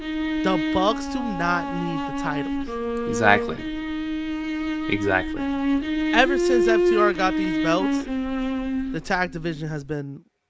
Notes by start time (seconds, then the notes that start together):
0.00 D#4
0.87 C#4
2.67 A#3
3.58 D#4
5.36 C#4
5.82 D#4
6.24 F4
7.15 D#4
7.79 C#4
8.06 C4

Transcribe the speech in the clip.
The Bucks do not need the titles. Exactly. Exactly. Ever since FTR got these belts, the tag division has been